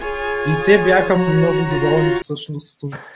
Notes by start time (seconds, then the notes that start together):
0.00 F4 G#4 C#5 G#5
1.12 F#4 A#5
1.67 F4